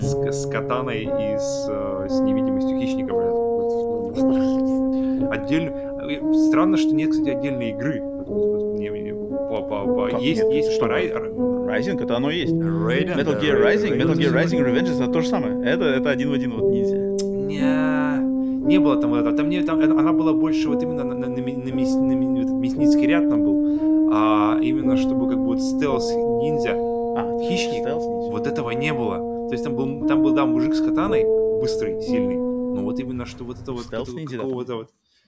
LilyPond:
\new Staff \with { instrumentName = "tuba" } { \time 4/4 \tempo 4 = 58 cis4 cis'4 c'4 ais4 | c'4 cis'4 dis'4 cis'4 | gis4 cis'8 b8 a4 b4 | e8 fis8 gis8 e8 b2 |
g4 c'4 d'4 dis'4 | b4 c'4 d'4 dis'4 | c'4 ais2.~ | ais4 dis'4 a4 b4 | }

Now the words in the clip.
С, с катаной и с, э, с невидимостью хищника, бля. Отдельно... Странно, что нет, кстати, отдельной игры. Вот, вот, вот, не, по, по, по... Как есть, нет? есть что, Рай... Rising, это оно и есть. Raiden, Metal Gear да, Rising, Metal Gear Rising Revenge это то же самое. Это, это один в один вот ниндзя. Не, не было там вот этого. Там, не, там она была больше вот именно на, на, на, на, мяс, на, на этот мясницкий ряд там был а именно чтобы как бы вот стелс-ниндзя, а, хищник, стелс вот этого не было. То есть там был, там был, да, мужик с катаной, быстрый, сильный, но вот именно что вот это вот какого-то вот,